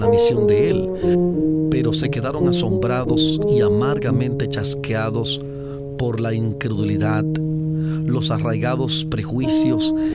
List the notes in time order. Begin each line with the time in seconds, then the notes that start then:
0.02 A#3
0.34 G#3
0.67 F#3
1.01 F3
1.33 D#3
2.00 C#3
2.39 F3
2.68 F#3
3.06 D#3
3.37 G#3
4.07 C#3
6.74 D#3
9.43 D#4